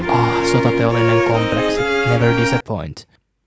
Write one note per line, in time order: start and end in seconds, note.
0.00 0.91 C#4
0.00 0.86 F4
0.00 0.89 A#4
0.06 0.90 A#2
0.89 1.31 A#3
0.89 1.33 F4
0.89 1.54 A#4
0.89 1.32 C#5
1.31 1.74 C4
1.31 1.76 D#4
1.31 1.76 D#5
1.57 2.20 G#4
1.76 2.61 C#4
1.76 2.19 C#4
1.76 2.19 F5
2.19 2.61 A#3
2.19 2.61 A#4
2.19 2.61 G5